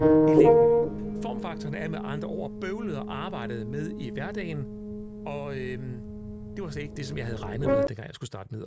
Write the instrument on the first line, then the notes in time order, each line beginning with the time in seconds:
tuba
0.00 D#3
0.44 A#3
0.85 G#3
7.65 C#4